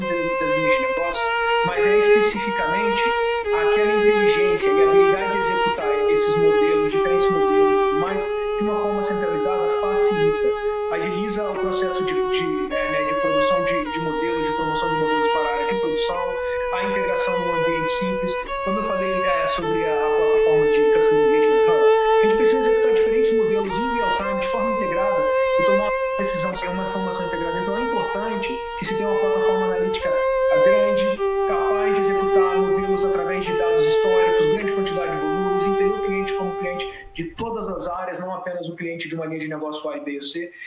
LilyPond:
\new Staff \with { instrumentName = "violin" } { \time 4/4 \tempo 4 = 52 c''4 ais'8 gis'8 ais'4 gis'4 | g'8 ais'8 gis'4 g'4 gis'4~ | gis'2 fis'4 cis''4 | ais'2 b'2 |
cis''4 a'2.~ | a'8 ais'8 c''2 ais'4~ | ais'4 a'4 c''4 g'4~ | g'4 a'4 g'2 | }